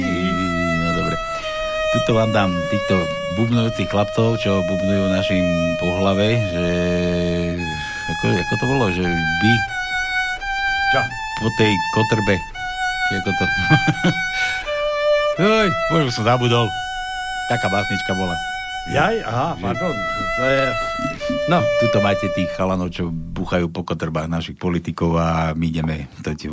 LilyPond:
\new Staff \with { instrumentName = "violin" } { \time 4/4 \tempo 4 = 85 e''2 dis''4 cis''4~ | cis''4 dis''2.~ | dis''2~ dis''8. gis''4~ gis''16~ | gis''8. g''4 fis''4 g''4 a''16~ |
a''4.~ a''16 fis''4 g''4 fis''16~ | fis''8. d''4 e''4 fis''4~ fis''16~ | fis''1 | e''2 d''2 | }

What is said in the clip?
I, no dobre. Tuto vám dám týchto bubnujúcich chlapcov, čo bubnujú našim po hlave, že ako, ako to bolo, že by Čo? po tej kotrbe či ako to Joj, už som zabudol. Taká básnička bola. Jaj, aha, pardon. To je... No. Tuto máte tých chalanov, čo buchajú po kotrbách našich politikov a my ideme to ti